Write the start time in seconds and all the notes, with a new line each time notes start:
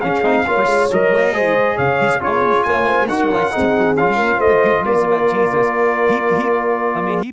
0.00 C#4 G#4 F5
0.23 C4 D#4
0.46 A#3 F4 C#5
0.66 G#3
0.91 F#3 A#4 D#5
1.31 G#3 G#4 C5
1.75 C#3 C#5 F5
2.20 C#4 F4 G#4 C#5
2.63 A#3 C#5 G#5
2.86 C5
3.08 D#4 F#4 A#4 F#5
3.29 C#4 F4
3.51 C4 D#4 G#4
3.96 C#4 F4 F5
4.16 A#4
4.36 A3 C5 D#5
4.85 A#3 A#4 D5
7.05 G#4